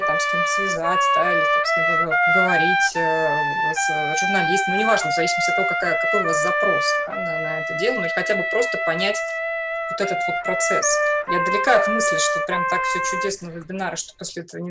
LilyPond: \new Staff \with { instrumentName = "trumpet" } { \time 4/4 \tempo 4 = 144 d''2 cis''4 d''4 | e''4 f''4 g''4 a''4~ | a''4 g''2. | f''2 e''4 d''4~ |
d''4 e''2.~ | e''1 | f''4 e''4 d''4 c''4 | d''2 c''2 | }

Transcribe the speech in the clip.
там с кем-то связать, да, или там с кем-то поговорить, э, с журналистом, ну, неважно, в зависимости от того, какая, какой у вас запрос да, на, на это дело, ну, или хотя бы просто понять, вот этот вот процесс. Я далека от мысли, что прям так все чудесно в вебинаре, что после этого не